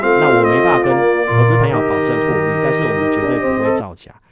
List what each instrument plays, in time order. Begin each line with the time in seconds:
0.00 tuba A3, trombone C4, horn F4, trumpet F5
0.44 trumpet D#5
0.83 trombone A#3, tuba A#3, trumpet D5
1.26 tuba A#2, trombone F4, horn A#4
1.70 tuba D#3, trombone G4, trumpet D#5
2.96 tuba D#4
3.22 tuba D4
3.39 tuba C4, horn C5
3.62 trombone A4